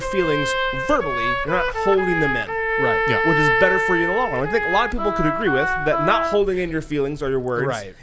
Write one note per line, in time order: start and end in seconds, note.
0.00 0.99 C5
1.00 1.47 C#5
1.47 1.72 B4
1.74 1.96 A4
1.96 2.46 G#4
2.46 4.43 A4
4.43 4.93 G#4
4.96 5.44 E4
5.44 5.90 F#4
5.90 6.39 E4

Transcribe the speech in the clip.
feelings verbally, you're not holding them in. Right. Yeah. which is better for you in the long run. I think a lot of people could agree with that. Not holding in your feelings or your words Right.